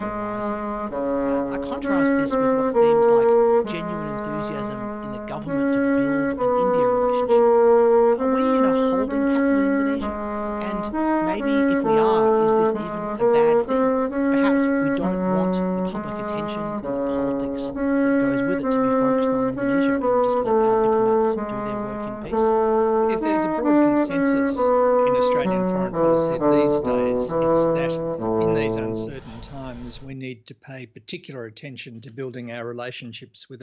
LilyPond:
\new Staff \with { instrumentName = "bassoon" } { \time 4/4 \tempo 4 = 66 gis4 cis4 cis'8 c'8 ais4 | gis2 cis'4 b4 | ais4 c'4 cis'4 gis4 | dis'8 cis'8 a4 gis8 ais8 c'8 cis'8~ |
cis'8 fis4 gis4 cis4 cis'8~ | cis'8 c'4 cis'8 b8 a4 gis8~ | gis8 a4 dis'8 d'8 cis'8 b4 | fis8 e8 d8 b,8 e4 a,4 | }